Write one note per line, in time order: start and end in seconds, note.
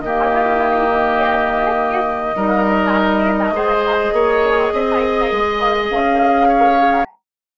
0.00 2.35 D#3
0.00 2.36 A#3
0.00 2.36 G4
0.00 5.88 D#5
2.35 3.51 G3
2.35 3.53 D#4
2.35 3.53 A#4
3.51 4.10 G#3
3.51 7.05 G#4
3.51 4.13 C5
4.12 4.71 A#3
4.12 4.73 C#5
4.73 5.31 C4
4.73 6.48 D#5
5.31 5.89 G#3
5.89 7.05 C#4
5.89 7.05 F5
6.48 7.05 C#5